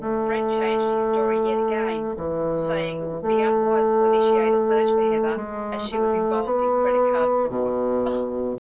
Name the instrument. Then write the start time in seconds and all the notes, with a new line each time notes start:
bassoon
0.00 A3
2.17 E3
3.21 A3
5.35 G#3
5.90 A3
6.45 B3
7.49 B2